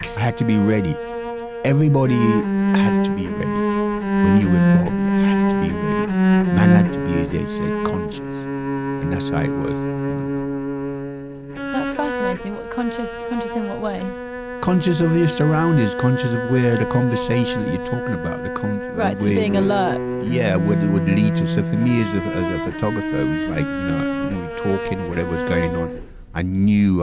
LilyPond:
\new Staff \with { instrumentName = "cello" } { \time 4/4 \tempo 4 = 74 ais2~ ais8 gis8 g4 | gis4 g8 f8 g4 gis8 fis8 | f8 cis8 gis4 cis2~ | cis2~ cis16 cis'8 b8 ais8.~ |
ais4~ ais16 b2~ b8.~ | b1 | b,4 e2 e'4 | dis'4 cis'4 ais4 b4 | }